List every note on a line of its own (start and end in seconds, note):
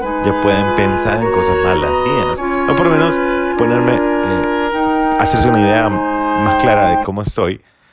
0.00 1.19 G#3
0.00 0.61 D#4
0.00 1.18 B4
0.00 1.18 G#5
0.63 1.21 F4
1.18 1.77 A#3
1.18 2.38 F#4
1.18 1.79 C#5
1.18 2.36 A#5
1.77 2.36 B3
1.77 2.36 D#5
2.36 3.54 C#4
2.36 4.71 F4
2.36 2.95 C#5
2.36 4.71 G#5
2.96 3.54 B4
3.54 4.72 D4
3.54 5.89 A#4
4.71 7.05 D#4
4.71 5.88 D#4
4.71 5.89 G5
5.88 7.05 G#3
5.88 7.05 C5
5.88 6.45 G#5
6.45 7.04 G5